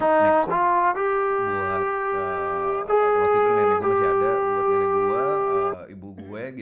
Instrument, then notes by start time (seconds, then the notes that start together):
trombone
0.00 D#4
0.50 F4
0.95 G4
2.88 G#4
3.82 G4